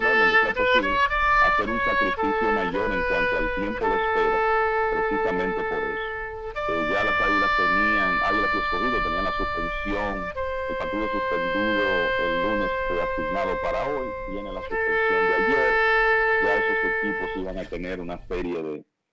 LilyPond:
\new Staff \with { instrumentName = "oboe" } { \time 4/4 \tempo 4 = 110 a'4 b'8 cis''8 d''4 cis''4 | a'4 b'2 a'4~ | a'1 | d''1~ |
d''2. c''4~ | c''1~ | c''2. a'4~ | a'1 | }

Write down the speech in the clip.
Donde sea posible, hacer un sacrificio mayor en cuanto al tiempo de espera, precisamente por eso. Eh, ya las águilas tenían, águilas y escogido tenían la suspensión, el partido suspendido el lunes reasignado para hoy, viene la suspensión de ayer, ya esos equipos iban a tener una serie de